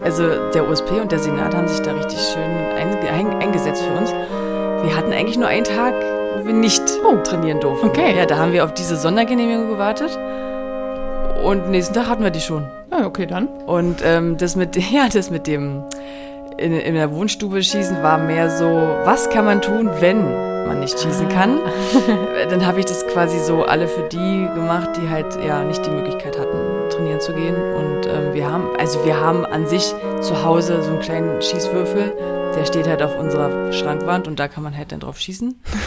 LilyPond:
<<
  \new Staff \with { instrumentName = "clarinet" } { \time 4/4 \tempo 4 = 56 gis'4 ais'4 c''4 cis''4 | dis''4 c''4 gis'4 cis''4 | dis''1 | e''1~ |
e''8 gis''4 fis''4 e''4 dis''8~ | dis''2~ dis''8 e''4 dis''8~ | dis''8 cis''2 dis''4.~ | dis''8 cis''8 b'4 cis''4 ais'4 | }
  \new Staff \with { instrumentName = "horn" } { \time 4/4 dis'2 gis'2 | ais'4 gis'2~ gis'8 g'8 | gis'1~ | gis'1~ |
gis'8 cis''2 ais'4 b'8~ | b'1~ | b'4. ais'4 b'4 dis'8 | ais'4 gis'2 fis'4 | }
  \new Staff \with { instrumentName = "horn" } { \time 4/4 c'4 dis'2 f'4 | dis'2 f'8 dis'8 cis'4 | c'1 | cis'1~ |
cis'8 e'4 cis'4 fis'4.~ | fis'2~ fis'8 e'4 fis'8~ | fis'8 gis'4 fis'2 gis'8 | dis'2 cis'2 | }
  \new Staff \with { instrumentName = "bassoon" } { \time 4/4 gis4 g4 gis4 g8 f8 | g4 gis4 cis'8 c'8 ais4 | gis1 | cis1~ |
cis8 cis'4 ais4 fis4 b8~ | b4. ais4 gis4 fis8~ | fis8 e4 fis4 b8 ais8 gis8 | g4 gis8 fis8 f4 fis4 | }
>>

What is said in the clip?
Also der USP und der Senat haben sich da richtig schön einge- ein, eingesetzt für uns. Wir hatten eigentlich nur einen Tag, wo wir nicht Oh. trainieren durften. Okay. Ja, da haben wir auf diese Sondergenehmigung gewartet. Und nächsten Tag hatten wir die schon. Ja, okay, dann. Und ähm, das mit ja, das mit dem in, in der Wohnstube schießen war mehr so, was kann man tun, wenn man nicht schießen kann? Äh, Dann habe ich das quasi so alle für die gemacht, die halt ja nicht die Möglichkeit hatten, trainieren zu gehen. Und ähm, wir haben, also wir haben an sich zu Hause so einen kleinen Schießwürfel, der steht halt auf unserer Schrankwand und da kann man halt dann drauf schießen.